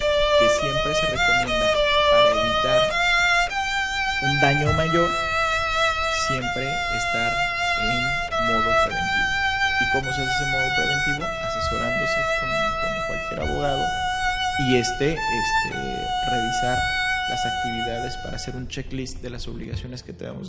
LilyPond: \new Staff \with { instrumentName = "violin" } { \time 4/4 \tempo 4 = 103 d''4 dis''4 f''8 dis''8 d''4 | dis''4 f''4 g''2 | e''2. f''4~ | f''2~ f''16 e''4 g''8.~ |
g''4~ g''16 fis''2 e''8.~ | e''2. fis''4~ | fis''2 a''4 fis''4~ | fis''1 | }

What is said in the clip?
que siempre se recomienda para evitar un daño mayor, siempre estar en modo preventivo. ¿Y cómo se hace ese modo preventivo? Asesorándose con, con cualquier abogado y este, este revisar las actividades para hacer un checklist de las obligaciones que debemos